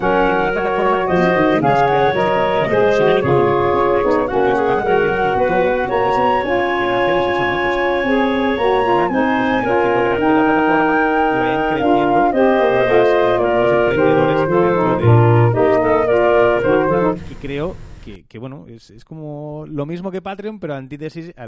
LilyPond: <<
  \new Staff \with { instrumentName = "flute" } { \time 4/4 \tempo 4 = 112 fis''4 cis''4 dis''4 f''8 fis''8 | dis''2 cis''2 | fis''2. ais''4 | gis''1 |
ais''4 gis''2 g''4~ | g''2 f''4 dis''4~ | dis''4 d''4 c''2 | ais'4 dis''4 d''4 c''4 | }
  \new Staff \with { instrumentName = "clarinet" } { \time 4/4 ais'2 c''4 cis''4~ | cis''4 c''4 gis'2 | fis'8 gis'8 ais'4 b'4 cis''4~ | cis''1~ |
cis''4 c''4 ais'2~ | ais'2. c''4~ | c''4 ais'2 a'4 | f'4 g'8 a'8 ais'4. a'8 | }
  \new Staff \with { instrumentName = "saxophone" } { \time 4/4 cis'4 fis'2 gis'4 | ais'4 gis'8 fis'8 f'4. dis'8 | cis'4 fis'2. | f'2. gis'4 |
fis'8 f'8 dis'4 f'4 dis'4~ | dis'2 f'4 g'4 | f'2 g'4 f'8 dis'8 | d'4 dis'4 f'4 fis'8 f'16 dis'16 | }
  \new Staff \with { instrumentName = "tuba" } { \time 4/4 fis2 f8 dis8 cis4 | fis4 gis4 cis4 cis'8 b8 | ais4 gis8 fis8 b4 ais8 b8 | cis'2. c'4 |
ais4 c'4 cis'4 dis'4~ | dis'2 d'4 c'8 ais8 | a4 ais4 dis4 f4 | ais,4 ais2 dis8 f8 | }
>>